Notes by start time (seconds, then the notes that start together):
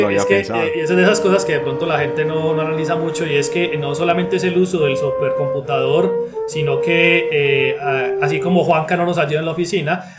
0.00 B4
0.44 A#4
4.77 C5
5.64 A#4
6.32 A4
6.51 A#4
7.41 A4
7.80 G4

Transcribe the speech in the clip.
lo había es que pensado. eh, es de esas cosas que de pronto la gente no, no analiza mucho y es que no solamente es el uso del supercomputador, sino que eh, a- así como Juanca no nos ayuda en la oficina,